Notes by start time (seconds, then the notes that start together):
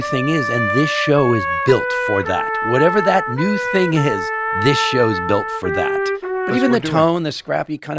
0.00 D5
1.14 C#5
1.67 B4
2.24 A4
3.37 B4
3.95 A4
5.63 G4
6.22 F#4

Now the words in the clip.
thing is. And this show is built for that. Whatever that new thing is, this show's built for that. But That's even the doing. tone, the scrappy, kind